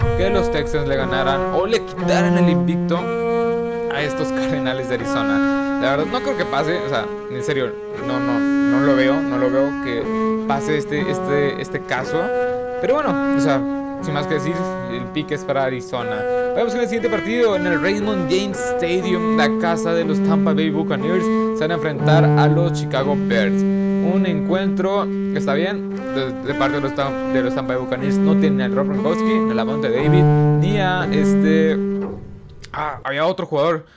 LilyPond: \new Staff \with { instrumentName = "double bass" } { \time 4/4 \tempo 4 = 60 ais4 fis4 f4 ais4 | c'4 cis'4 gis2 | cis'2 a8 gis8 fis4 | b4 cis'4 fis2 |
b4 e'8 d'8 c'8 b8 a4 | g4 a4 d4 g4~ | g2 c'8 d'8 c'4 | g4 a4 d4 g4 | }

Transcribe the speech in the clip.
Que los Texans le ganaran o le quitaran el invicto a estos Cardenales de Arizona. La verdad, no creo que pase. O sea, en serio, no, no, no lo veo. No lo veo que pase este, este, este caso. Pero bueno, o sea, sin más que decir, el pick es para Arizona. Vamos con el siguiente partido. En el Raymond James Stadium, la casa de los Tampa Bay Buccaneers se van a enfrentar a los Chicago Bears. Un encuentro, está bien, de, parte de los, de los Tampa Bay Buccaneers. No tienen a Rob Gronkowski, ni a Lavonte David, ni a este... Ah, había otro jugador.